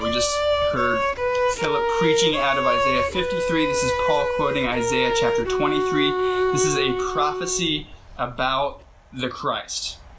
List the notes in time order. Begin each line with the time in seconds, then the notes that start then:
0.00 D5
0.76 C#5
1.17 B4
1.57 A#4
2.32 C#5
3.13 B4
4.72 A#4
5.45 F#4